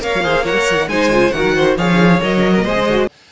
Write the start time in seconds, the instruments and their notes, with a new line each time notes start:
0.00 cello A#3, viola A#4, violin C#5 F5
0.23 viola G#4, violin C5
0.43 viola A#4, violin C#5 F#5
0.86 cello G#3, viola D#4, violin C5 G#5
1.11 viola F4
1.31 cello D#3, viola F#4, violin A#4 F#5
1.55 violin C5
1.76 cello F3, viola G#4, violin C#5 F5
2.21 cello F#3, viola A#4, violin D#5
2.53 violin A#4
2.63 cello G#3, viola G#4, violin C5
2.89 viola F#4